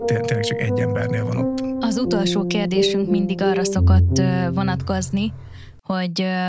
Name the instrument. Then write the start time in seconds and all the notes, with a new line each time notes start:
tuba
0.00 A#3
0.67 B3
1.35 C4
2.04 F3
2.73 G3
3.06 F3
3.41 G3
3.75 F2
4.09 C3